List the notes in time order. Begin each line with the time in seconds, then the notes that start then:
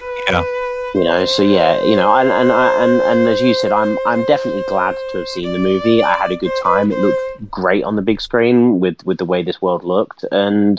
0.00 B4
0.95 C5
5.43 D5
6.43 C5
6.64 B4
6.90 C5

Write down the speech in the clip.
Yeah. You know, so yeah, you know, and and and and as you said, I'm I'm definitely glad to have seen the movie. I had a good time. It looked great on the big screen with with the way this world looked, and